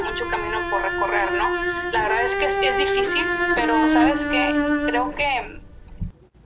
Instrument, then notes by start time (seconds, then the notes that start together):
cello
0.00 F4
2.04 G4
3.07 F4
3.59 D#4
4.09 D4